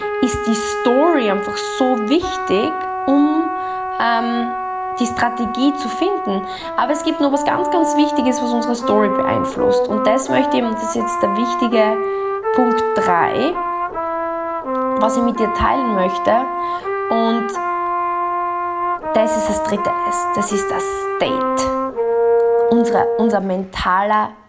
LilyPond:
\new Staff \with { instrumentName = "trombone" } { \time 4/4 \tempo 4 = 82 gis'2. fis'4~ | fis'1~ | fis'4 e'4 d'2 | c'4 b8 c'8 d'8 e'8 f'4 |
g'4 a'4 g'8 f'8 e'4 | c'4 f'2 g'4 | f'2 dis'4 f'4 | g'4 c'4 ais2 | }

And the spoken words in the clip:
ist die Story einfach so wichtig, um ähm, die Strategie zu finden. Aber es gibt noch was ganz, ganz Wichtiges, was unsere Story beeinflusst. Und das möchte ich, und das ist jetzt der wichtige Punkt 3, was ich mit dir teilen möchte. Und das ist das dritte S. Das ist das State. Unsere, unser mentaler